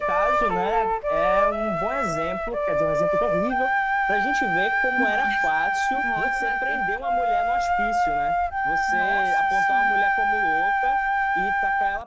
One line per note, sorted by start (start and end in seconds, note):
0.00 0.49 D5
0.49 0.99 A4
1.02 1.51 D5
1.51 2.51 E5
2.52 3.49 D5
3.49 6.99 G5
7.01 8.50 F5
8.50 12.00 G5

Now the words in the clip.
caso, né, é um bom exemplo, quer dizer, um exemplo terrível, para a gente ver como era fácil Nossa, você ter- prender uma mulher no hospício, né? Você Nossa, apontar sim. uma mulher como louca e tacar ela